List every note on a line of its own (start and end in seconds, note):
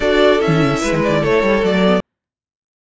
0.00 0.40 D4
0.00 0.39 F#4
0.00 0.80 A4
0.00 0.40 D5
0.39 0.81 C#4
0.39 1.61 E4
0.39 1.01 E5
0.80 1.23 G#3
0.80 1.21 B4
1.04 1.23 D5
1.21 1.42 A3
1.21 2.00 A4
1.21 1.64 C#5
1.42 1.62 G3
1.62 2.00 F#3
1.62 1.82 A3
1.62 2.00 D5
1.86 2.00 B3